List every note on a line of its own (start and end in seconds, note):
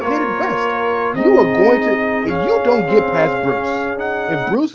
0.00 1.13 A#3
0.00 1.16 F4
0.00 1.14 A#4
0.00 1.13 C#5
1.13 2.26 C4
1.13 2.26 D#4
1.13 4.55 G#4
1.13 2.28 D#5
2.26 2.83 C#4
2.26 4.55 C#4
2.26 3.98 F5
2.86 3.41 C4
3.41 3.96 C#4
3.96 4.53 D#4
3.96 4.55 F#5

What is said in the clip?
hit it best. You are going to if you don't get past Bruce. If Bruce